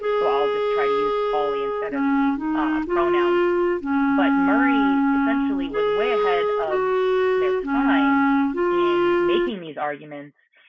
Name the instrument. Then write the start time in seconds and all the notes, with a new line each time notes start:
clarinet
0.00 G#4
1.90 C#4
2.36 D#4
2.86 F4
3.80 C#4
5.70 G#4
6.67 F#4
7.62 C#4
8.53 F4